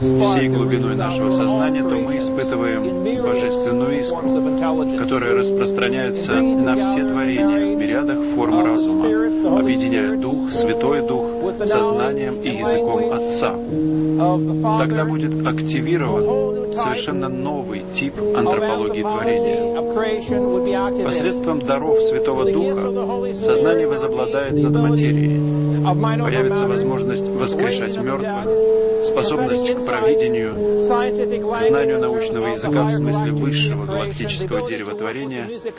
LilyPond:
\new Staff \with { instrumentName = "tuba" } { \time 4/4 \tempo 4 = 57 c4 c'2 b4 | c'4 g4 c'4 d'4 | dis'4 c'4 ais4 gis4 | ais4 dis2~ dis16 gis8.~ |
gis16 fis4 gis4 ais4 b8.~ | b8. a8 g4 a4 d8.~ | d4 g2 a4 | b8 a8 gis4 a4 d4 | }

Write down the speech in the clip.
всей глубиной нашего сознания, то мы испытываем божественную искру, которая распространяется на все творения в мириадах форм разума, объединяя Дух, Святой Дух, сознанием и языком Отца— тогда будет активирован совершенно новый тип антропологии творения. Посредством даров Святого Духа сознание возобладает над материей. Появится возможность воскрешать мертвых, способность к провидению, знанию научного языка в смысле высшего галактического деревотворения,